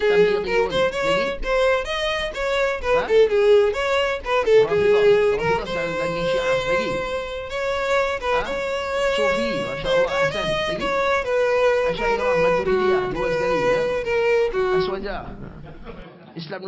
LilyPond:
\new Staff \with { instrumentName = "violin" } { \time 4/4 \tempo 4 = 128 gis'4 ais'8 c''8 cis''4 c''4 | dis''4 cis''4 b'8 a'8 gis'4 | cis''4 b'8 a'8 gis'4. ais'8 | c''1 |
cis''4. b'8 cis''2~ | cis''4 c''8 cis''8 dis''4 cis''4 | b'4. ais'8 b'4 fis'4 | b'2 ais'4 fis'4 | }